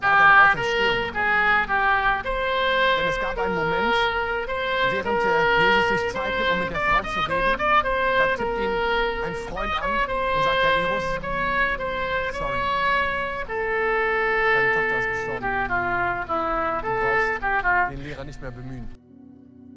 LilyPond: \new Staff \with { instrumentName = "oboe" } { \time 4/4 \tempo 4 = 107 g'4 ais'4 gis'4 g'4 | c''2 ais'2 | c''4 ais'2 c''4 | d''8 dis''8 c''8 d''8 c''4 ais'4~ |
ais'4 dis''8 cis''8 c''2 | cis''4 c''4 cis''2 | a'2.~ a'8 g'8 | f'4 e'4 a'4 g'8 f'8 | }